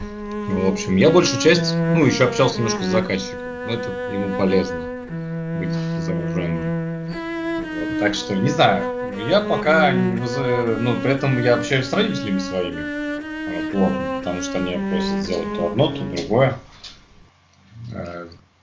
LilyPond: \new Staff \with { instrumentName = "cello" } { \time 4/4 \tempo 4 = 118 gis2 cis'4 e4 | ais4 gis8 fis8 b2~ | b2 e2~ | e2 e'4 dis'4 |
b2 ais8 gis8 fis4 | b4 cis'4 d'4 cis'4~ | cis'4 d'4 dis'4 c'4 | cis'4 g4 gis4 cis4 | }